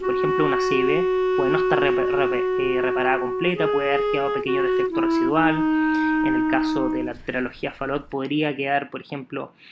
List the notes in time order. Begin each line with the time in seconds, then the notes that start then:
0.00 F#4
3.54 G#4
4.44 F#4
4.89 E4
5.31 D#4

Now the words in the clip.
Por ejemplo, una CB puede no estar eh, reparada completa, puede haber quedado pequeño defecto residual. En el caso de la tetralogía Falot podría quedar, por ejemplo,